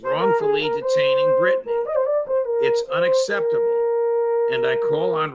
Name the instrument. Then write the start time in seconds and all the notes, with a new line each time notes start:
horn
0.03 C5
0.19 A#4
0.40 G#4
0.61 A#4
0.81 C5
1.66 A#4
1.85 D#5
1.95 C5
2.05 D5
2.27 C5
2.45 A#4
2.88 C5
3.28 A#4